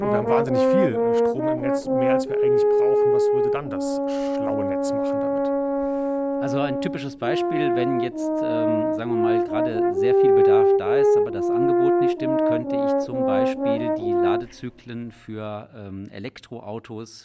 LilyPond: \new Staff \with { instrumentName = "horn" } { \time 4/4 \tempo 4 = 133 gis8 ais8 c'4 ais4 dis'8 cis'8 | c'4 gis'2. | cis'1~ | cis'1 |
f'2 dis'2 | f'4 dis'8 f'8 g'2 | gis'4 f'2 dis'4 | cis'4 c'4 cis'8 dis'8 f'4 | }